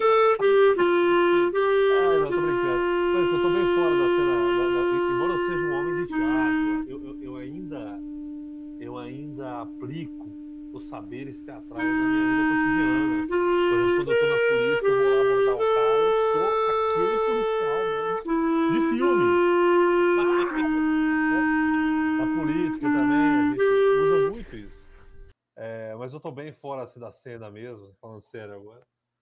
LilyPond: \new Staff \with { instrumentName = "clarinet" } { \time 4/4 \tempo 4 = 79 a'8 g'8 f'4 g'4 f'4~ | f'1 | dis'4 d'2.~ | d'2.~ d'8 dis'8~ |
dis'4. f'4 ais'4 g'8~ | g'8 a'2.~ a'8 | e'4 f'2 dis'4~ | dis'2 d'4 g'4 | }